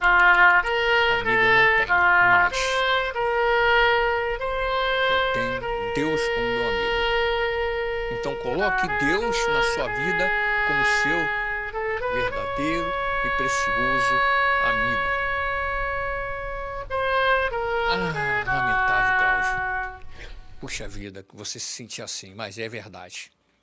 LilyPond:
\new Staff \with { instrumentName = "oboe" } { \time 4/4 \tempo 4 = 96 f'4 ais'4 a'4 f'4 | c''4 ais'2 c''4~ | c''4 ais'2.~ | ais'4.~ ais'16 fis'8 gis'8 ais'4 gis'16~ |
gis'2~ gis'8. a'8 b'8 cis''16~ | cis''1~ | cis''2. c''4 | ais'4 gis'8 fis'2~ fis'8 | }